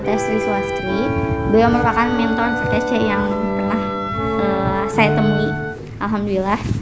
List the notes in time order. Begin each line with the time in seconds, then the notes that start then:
0.00 E4 G4 B4 G5
0.81 C#4 E4 A4
1.66 D4 F#5
2.09 C#4
2.49 B3 B4
2.91 A3
3.29 G3 E5
4.12 A3 C#4 A4
4.94 D3 A3 F#5